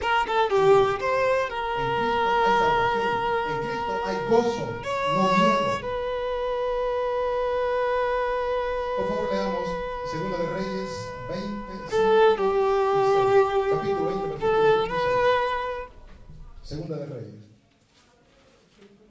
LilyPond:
\new Staff \with { instrumentName = "violin" } { \time 4/4 \tempo 4 = 121 ais'8 a'8 g'4 c''4 ais'4~ | ais'1~ | ais'4.~ ais'16 cis''2 b'16~ | b'1~ |
b'1~ | b'1 | a'4 g'2.~ | g'4 a'4 b'2 | }